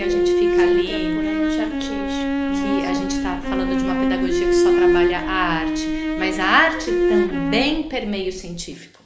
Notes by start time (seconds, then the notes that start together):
0.00 F4
0.86 D#4
1.69 C#4
3.43 C4
4.29 F4
5.15 D#4
6.86 F4
7.30 C#4